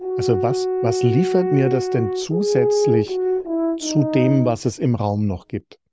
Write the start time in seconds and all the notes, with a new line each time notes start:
0.00 F#4
2.30 G#4
3.06 F#4
3.44 E4
3.80 D#4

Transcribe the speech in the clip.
Also was, was liefert mir das denn zusätzlich zu dem, was es im Raum noch gibt?